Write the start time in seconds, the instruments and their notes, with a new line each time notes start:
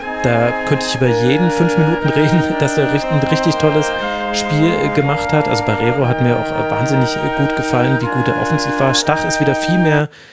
0.00 cello C4, trombone D#4, oboe G#4, trumpet G#5
1.02 trombone A#3, cello D4, oboe A#4
1.99 trombone D#4, cello D#4, trumpet G5
2.51 cello D4
3.00 cello C4, oboe C5
3.49 cello A#3
3.99 cello G#3, trumpet F5
5.00 cello A#3, trombone D4, oboe A#4
6.01 cello D#3, trombone D#4, trumpet G5
7.02 cello D#4
8.01 cello D4, trombone F4, trumpet G#5
9.02 cello D#4, trombone D#4, trumpet G5